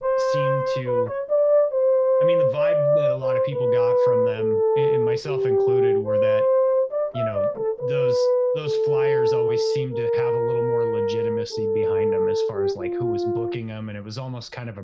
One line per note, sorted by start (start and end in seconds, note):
0.01 0.85 C5
0.85 1.06 B4
1.06 1.28 C#5
1.28 1.71 D5
1.71 2.55 C5
2.55 3.19 D5
3.20 3.51 C5
3.51 4.35 B4
4.35 5.21 A4
5.24 6.04 G4
6.04 6.89 C5
6.90 7.11 D5
7.14 7.34 E5
7.34 7.55 D5
7.56 7.77 A4
7.78 8.62 B4
8.62 9.90 A4
9.90 11.49 A#4
11.50 12.54 A4
12.54 12.75 G4
12.79 13.64 F4